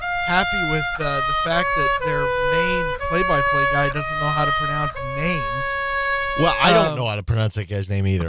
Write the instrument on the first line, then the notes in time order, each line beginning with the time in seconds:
oboe
0.00 F5
0.99 D#5
1.51 C#5
2.00 B4
2.99 C#5
3.94 D#5
4.94 C#5